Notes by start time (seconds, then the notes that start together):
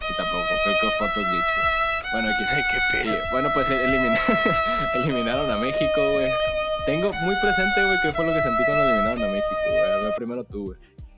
0.00 D#5
1.01 E5
2.03 F#5
3.05 E5
5.09 D#5
7.11 F#5
8.14 E5
9.16 D#5